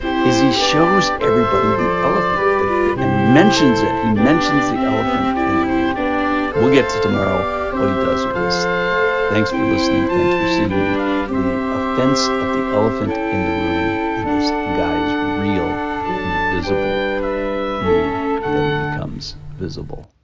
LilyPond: <<
  \new Staff \with { instrumentName = "oboe" } { \time 4/4 \tempo 4 = 101 c''4 d''4 e''4 d''4~ | d''4 c''2 d''4 | e''4 d''8 c''8 d''4 f''4~ | f''4 e''4 f''2 |
g''4 a''4 g''8 f''8 e''4~ | e''2 g''2 | fis''2. a''4 | g''4 e''2 fis''4 | }
  \new Staff \with { instrumentName = "flute" } { \time 4/4 g'2 c''2 | b'4 g'4 a'4 g'4~ | g'2. c''4 | d''4 c''2.~ |
c''2 b'4 c''4~ | c''2 a'2~ | a'1 | b'2 a'2 | }
  \new Staff \with { instrumentName = "viola" } { \time 4/4 e'4 d'4 a'2 | g'8 f'8 e'2 d'4 | c'8 b16 c'16 e'4 d'4 a'4 | g'2 a'2 |
e'4 f'8 e'8 d'4 g'4~ | g'2 e'2 | d'1~ | d'2 cis'4 a4 | }
  \new Staff \with { instrumentName = "tuba" } { \time 4/4 c'4 b4 a8 g8 f4 | g4 c4 a4 b4 | c'2 b4 a4 | b4 c'4 f4 a4 |
c'4 f4 g4 c'4~ | c'2 cis'2 | d'2. fis4 | g2 a4 d4 | }
>>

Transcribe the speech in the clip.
is he shows everybody the elephant that and mentions it. He mentions the elephant in the room. We'll get to tomorrow what he does with this. Thanks for listening. Thanks for seeing the the offense of the elephant in the room and this guy's real invisible need that he becomes visible.